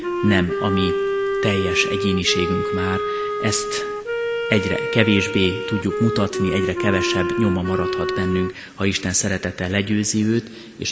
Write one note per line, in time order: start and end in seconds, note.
0.00 0.45 F4
0.46 2.23 G4
2.23 4.03 G#4
4.05 5.84 A#4
5.86 6.29 G#4
6.29 6.73 F#4
6.73 7.61 F4
7.61 8.50 F#4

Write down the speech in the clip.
nem a mi teljes egyéniségünk már, ezt egyre kevésbé tudjuk mutatni, egyre kevesebb nyoma maradhat bennünk, ha Isten szeretete legyőzi őt, és